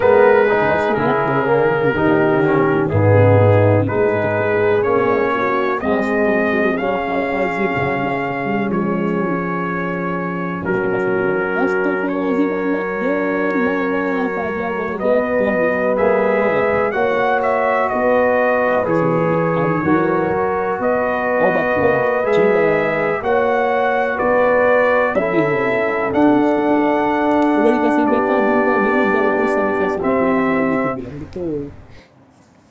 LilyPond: <<
  \new Staff \with { instrumentName = "trumpet" } { \time 4/4 \tempo 4 = 62 b'4 ais'2 gis'4 | b'4 cis''4 dis''4 f''4~ | f''4 cis''2 ais'4~ | ais'8 cis''2. dis''8~ |
dis''8 e''4 fis''8 e''8 dis''4 cis''8~ | cis''4. dis''4. e''4 | fis''4 d''4 e''4 fis''4~ | fis''4 d''2 e''4 | }
  \new Staff \with { instrumentName = "horn" } { \time 4/4 ais'8 gis'4. g'4 dis'4 | gis'4. fis'8 gis'2~ | gis'2. fis'4~ | fis'8 ais'2. b'8~ |
b'4. cis''4 b'4.~ | b'8 ais'4 b'2~ b'8 | cis''4 b'4 a'2~ | a'4 g'2. | }
  \new Staff \with { instrumentName = "trombone" } { \time 4/4 b8 dis'8 e'8 ais8 dis'8 cis'8 b4 | dis'4 cis'4 gis4 cis'4~ | cis'1~ | cis'8 fis'2.~ fis'8~ |
fis'8 gis'4 fis'2 gis'8~ | gis'8 fis'2~ fis'8 gis'4 | fis'2 e'4 d'4~ | d'2. c'4 | }
  \new Staff \with { instrumentName = "tuba" } { \time 4/4 gis4 cis4 dis4 gis,4 | gis4 ais4 c'4 cis'4 | cis4 f2 fis4~ | fis2.~ fis8 b8~ |
b8 ais8 gis8 ais4 b4 e8~ | e8 fis4 b4 ais8 gis4 | ais4 b4 cis'4 d'4~ | d'4 b2 c'4 | }
>>